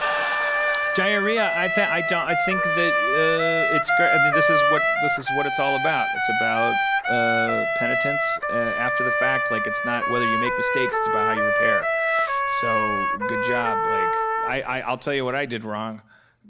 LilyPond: \new Staff \with { instrumentName = "trumpet" } { \time 4/4 \tempo 4 = 132 d''2. e''4~ | e''4 f''8 d''2 e''8~ | e''8 f''4 d''4 e''8 f''8 g''8~ | g''4. fis''4 g''4 fis''8~ |
fis''8 e''2 d''4.~ | d''2 cis''4 b'4 | a'4 d''4 e''4 cis''4~ | cis''4 b'4 a'2 | }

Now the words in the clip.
diarrhea. I think I don't. I think that uh, it's great. I mean, this is what this is what it's all about. It's about uh, penitence uh, after the fact. Like it's not whether you make mistakes. It's about how you repair. So good job. Like I, I I'll tell you what I did wrong.